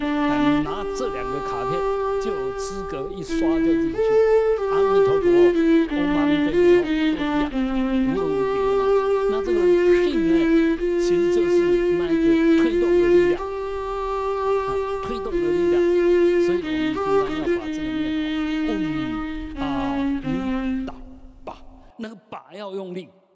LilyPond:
\new Staff \with { instrumentName = "viola" } { \time 4/4 \tempo 4 = 92 d'4 g'2.~ | g'4 e'4 a'4 g'4 | f'8 e'8 d'4 f'8 dis'8 d'8 c'8~ | c'8 g'2 f'4 e'8~ |
e'8 f'2 e'4 f'8~ | f'8 g'2. f'8~ | f'4. dis'8 g'8 dis'16 f'16 dis'4~ | dis'2 cis'4 c'4 | }